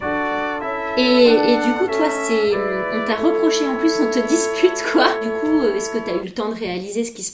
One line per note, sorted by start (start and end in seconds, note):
0.00 0.62 D4
0.00 0.60 F#4
0.00 2.50 A4
0.00 0.60 D5
0.60 1.24 C#4
0.60 1.23 E4
0.60 1.23 E5
1.24 1.85 D4
1.24 1.87 D4
1.24 1.88 F#5
1.85 2.48 A3
1.85 2.49 C#4
1.85 2.50 E5
2.50 3.15 G#3
2.50 6.23 E4
2.50 3.12 B4
2.50 3.13 D5
3.13 6.23 A3
3.13 6.23 A4
3.13 6.23 C#5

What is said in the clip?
Donc, euh. et, et, du coup, toi, c'est on t'a reproché en plus, on te dispute quoi. Du coup, euh, est-ce que tu as eu le temps de réaliser ce qui se